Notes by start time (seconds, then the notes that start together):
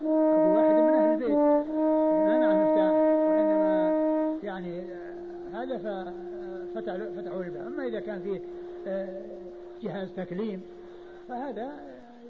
0.00 D#4
1.25 D4
1.65 D#4
4.41 F4